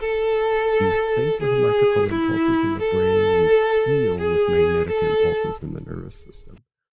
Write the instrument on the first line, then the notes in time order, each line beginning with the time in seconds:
violin
0.00 A4
1.39 G#4
2.10 E4
2.79 A4
4.17 G#4
4.87 A4